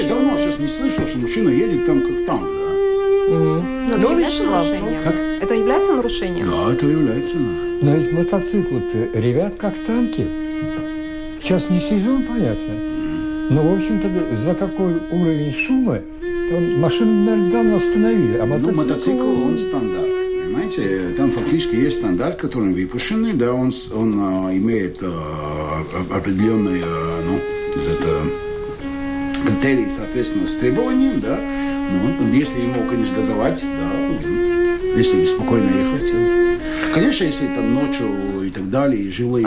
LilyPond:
\new Staff \with { instrumentName = "viola" } { \time 4/4 \tempo 4 = 50 d'8 dis'8 f'4 g'4 c'8 d'8 | dis'8 g'8 f'2. | dis'4. d'8 dis'2~ | dis'4. f'2 fis'8~ |
fis'4. f'4 fis'4.~ | fis'2 gis'2 | cis'4 dis'4 cis'4 c'4 | cis'8 f'8 fis'8 c'8 f'8 dis'8 cis'4 | }